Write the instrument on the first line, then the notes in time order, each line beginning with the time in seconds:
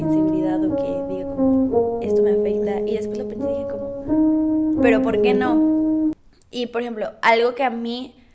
tuba
0.00 D#4
0.68 C#4
1.36 C4
1.71 A#3
2.04 G#3
3.39 C#4
4.08 D#4
4.77 C4
5.10 G#3
5.44 D#4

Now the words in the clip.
inseguridad o que diga como, esto me afecta. Y después lo pensé y dije como, pero ¿por qué no? Y, por ejemplo, algo que a mí